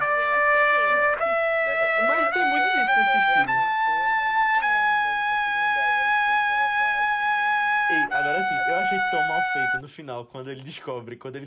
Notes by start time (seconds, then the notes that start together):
0.00 D5
1.19 E5
2.31 F#5
2.87 G5
3.47 A5
4.62 G#5
8.10 F#5